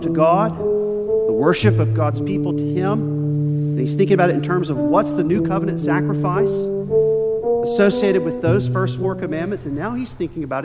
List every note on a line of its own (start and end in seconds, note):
0.00 0.53 E3
0.57 1.06 G#3
1.06 1.59 A3
1.61 2.13 A2
2.13 4.75 D3
4.75 5.27 D4
5.33 5.80 E3
5.80 6.33 D3
6.33 6.86 G3
6.89 7.41 A3
7.42 7.90 A#3
7.90 8.43 B3
8.45 8.98 B2
8.98 9.51 F#3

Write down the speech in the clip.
to God, the worship of God's people to Him. And he's thinking about it in terms of what's the new covenant sacrifice. associated with those first four commandments, and now he's thinking about